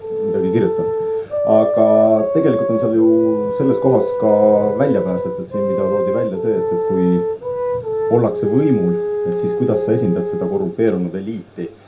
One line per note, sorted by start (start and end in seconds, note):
0.00 1.27 A4
1.30 2.12 D5
2.12 2.97 C#5
2.97 5.50 B4
5.50 6.33 C5
6.33 7.38 A4
7.41 7.82 B4
7.82 8.24 A4
8.24 10.78 G#4